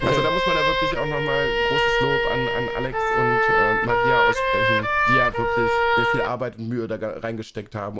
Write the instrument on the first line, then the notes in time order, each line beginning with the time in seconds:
oboe
0.00 C5
0.95 A#4
2.92 A4
3.88 A#4
4.34 C5
4.82 D5
5.33 A#4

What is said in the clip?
Also da muss man da wirklich auch nochmal ein großes Lob an, an Alex und äh, Maria aussprechen, die ja wirklich sehr viel Arbeit und Mühe da reingesteckt haben.